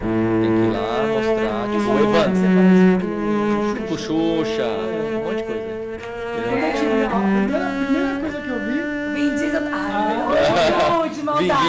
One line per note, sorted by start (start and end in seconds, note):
0.02 0.75 A2
0.75 1.49 A3
1.49 2.24 G#3
2.25 3.00 F#3
3.00 3.75 G#3
3.77 5.99 A3
5.99 6.72 A#3
6.72 7.09 A3
7.12 7.49 G3
7.49 8.24 C#4
8.28 10.53 D4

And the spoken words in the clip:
eu tenho que ir lá mostrar, tipo, Pessoal, o Evandro. que Você parece com o Xuxa. Com Xuxa, É. um monte de coisa aí. Quando Entendeu? eu tive a a primeira, primeira coisa que eu vi. O Vin Diesel. Ah. Ai, meu Deus, de Vin maldade.